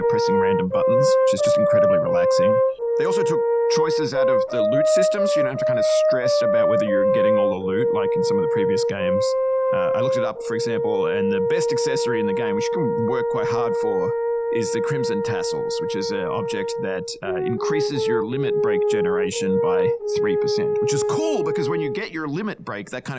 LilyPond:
\new Staff \with { instrumentName = "horn" } { \time 4/4 \tempo 4 = 87 ais'4 c''4 d''4 c''4 | ais'2 c''8 dis''4 d''8 | dis''4 d''4 c''4 ais'4~ | ais'4 c''2 ais'4~ |
ais'1~ | ais'1~ | ais'4 fis'8 gis'8 a'8 gis'4. | ais'4 gis'2. | }